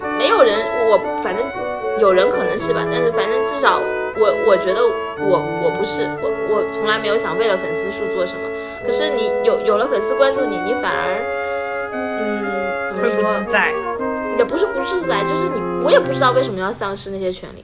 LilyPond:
<<
  \new Staff \with { instrumentName = "trumpet" } { \time 4/4 \tempo 4 = 116 d''4 e''4 fis''2 | e''8 d''8 cis''8 d''8 cis''4 b'4 | e''4 cis''4 fis''2 | e''1~ |
e''2. cis''4 | fis''4 f''2 fis''4 | f''4 dis''4 cis''4 c''4 | ais'4 c''4 gis'4 g'4 | }
  \new Staff \with { instrumentName = "horn" } { \time 4/4 a'2. d''8 cis''8 | b'8 a'8 gis'4 a'4 fis'4 | b'4 a'2.~ | a'1~ |
a'4 b'2 a'4~ | a'8 b'8 cis''2 dis''4 | cis''4 c''4 ais'4. gis'8 | g'8 f'8 g'4 f'4. e'8 | }
  \new Staff \with { instrumentName = "trombone" } { \time 4/4 fis'4 e'4 d'8 e'8 fis'4 | b4 e'2 dis'4 | e'2 d'2 | cis'1~ |
cis'4 b2 e'4 | fis'4 gis'2.~ | gis'2~ gis'8 g'16 f'16 dis'4 | e'8 f'8 c'2. | }
  \new Staff \with { instrumentName = "tuba" } { \time 4/4 d'4 cis'4 d'8 cis'8 b8 a8 | gis8 fis8 e4 a2 | gis4 a4 d8 e8 fis8 d8 | a1~ |
a4 gis2 a4 | d'4 cis'2 c'4 | cis'4 gis4 ais4 c'4 | cis'4 e4 f4 c4 | }
>>